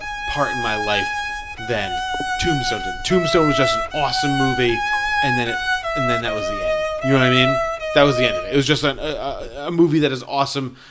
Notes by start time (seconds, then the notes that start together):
0.00 G#5
1.57 F#5
3.09 E5
3.91 F#5
4.68 G#5
5.45 F#5
5.83 E5
6.24 D#5
7.01 E5
7.79 D#5